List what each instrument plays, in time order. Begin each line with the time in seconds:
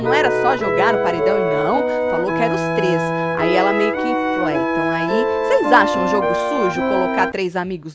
0.00 tuba A3, trombone D#4, horn F#4, trumpet B4
0.58 tuba G#3, trombone E4, horn B4, trumpet E5
0.89 trumpet F#5
1.16 tuba A3, horn C#5
1.71 tuba B3, trombone D#4, horn B4
2.25 tuba E3, trombone E4, trumpet G#5
3.38 tuba E4, trombone G#4, trumpet E5
3.93 tuba D#4, trombone F#4, trumpet F#5
4.48 trombone E4, tuba E4, trumpet G#5
5.06 tuba A3, horn C5, trumpet A5
5.62 tuba D4, trombone F4, horn D5
5.93 tuba C4
6.20 tuba A#3, trumpet G5
6.74 tuba C4, trombone E4, horn C5
7.03 horn A#4